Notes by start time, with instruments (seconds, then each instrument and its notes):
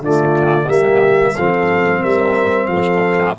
0.00 tuba D3, trombone A3, horn F4, trumpet D5
0.65 tuba G3, trombone A#3, horn G4, trumpet E5
1.35 tuba F3, trombone C4, horn A4, trumpet F5
2.00 tuba G3, horn A#4, trumpet E5
2.66 tuba F3, horn A4, trumpet F5